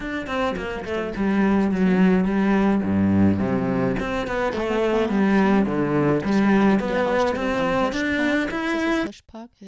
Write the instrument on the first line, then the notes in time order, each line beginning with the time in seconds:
cello
0.00 D4
0.27 C4
0.56 A#3
0.85 A3
1.16 G3
1.71 F#3
2.24 G3
2.83 G2
3.39 C3
3.99 C4
4.27 B3
4.53 A3
5.09 G3
5.65 D3
6.24 G3
6.79 B3
7.35 C4
7.92 D4
8.50 E4